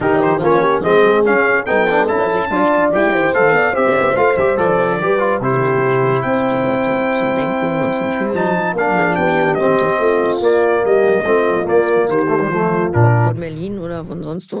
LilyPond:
<<
  \new Staff \with { instrumentName = "trumpet" } { \time 4/4 \tempo 4 = 144 ais'8 c''8 cis''4 dis''4 f''4 | g''4 a''2 g''4 | f''4 e''4 f''8 e''8 d''4~ | d''4 c''2 g''4~ |
g''1 | a''4 f''4 g''4 dis''4~ | dis''4 d''4 dis''2 | d''4 c''2 ais'4 | }
  \new Staff \with { instrumentName = "horn" } { \time 4/4 g'4 f'8 g'8 gis'2 | a'2 d''4. c''8~ | c''8 d''8 c''2. | b'4 g'2 c''4~ |
c''1~ | c''4 ais'8 gis'8 g'2 | f'2 g'4 f'4~ | f'4 g'4 f'2 | }
  \new Staff \with { instrumentName = "trombone" } { \time 4/4 dis'4 cis'4 c'4 cis'4 | dis'8 d'8 e'4 f'4 g'4 | a'4 g'4 f'8 g'8 a'4 | g'8 f'8 e'2.~ |
e'1 | dis'4 d'2 c'4~ | c'4 ais2 c'4 | ais4. a16 g16 a4 d'4 | }
  \new Staff \with { instrumentName = "tuba" } { \time 4/4 dis4 ais4 gis4 cis'4 | b4 cis'4 d'4 e'4 | a8 b8 c'8 b8 a8 g8 f4 | g4 c2 c'4~ |
c'1 | f4 ais4 b4 c'4 | a4 ais4 g4 a4 | ais4 dis4 f4 ais,4 | }
>>